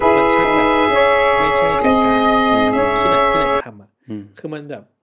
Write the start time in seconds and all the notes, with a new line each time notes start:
0.00 E4 G#4 B4 E5
0.43 D#4
0.88 C#4 C#5
1.82 C4 D#5
2.71 C#4 C#5 E5